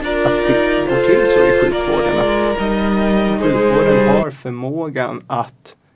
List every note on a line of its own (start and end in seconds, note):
0.00 0.42 D4
0.00 2.56 F4
0.00 0.88 A#4
0.00 0.86 D5
0.42 0.84 D#4
0.86 1.71 F4
0.86 1.71 A4
0.86 1.71 C5
1.71 2.12 A#3
1.71 3.38 A#4
1.71 2.56 D5
2.12 2.54 G#3
2.57 3.39 G3
2.57 4.23 D#4
2.57 3.40 D#5
3.38 3.81 G#3
3.38 4.22 G#4
3.38 4.23 C5
3.81 4.23 G3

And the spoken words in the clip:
att det går till så i sjukvården att sjukvården har förmågan att